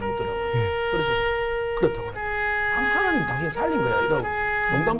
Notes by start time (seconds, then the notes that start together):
0.00 A#4
2.15 G#4
3.54 A#4
4.22 G#4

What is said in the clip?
묻더라고요. 예. 그래서 그렇다고 하니까 하- 하나님 당신 살린 거야 이러고 농담